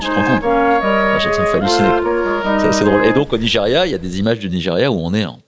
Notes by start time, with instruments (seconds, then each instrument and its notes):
0.00 bassoon G#3, clarinet D#4, oboe C5, flute G#5
0.41 bassoon A#3, clarinet C#4, oboe C#5, flute F5
0.80 bassoon G3, clarinet A#4, flute D#5
1.21 bassoon G#3, clarinet G#4
1.60 bassoon A3, clarinet F4, oboe C5, flute F5
2.03 bassoon A#3, oboe A#4, flute C#5
2.24 bassoon G#3
2.42 bassoon G3, clarinet D#4, flute D#5
2.83 bassoon G#3, oboe G#4, flute C5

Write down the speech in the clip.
tu te rends compte? Ça, ça me fait halluciner, quoi. C'est assez drôle. Et donc au Nigeria, il y a des images du Nigeria où on est en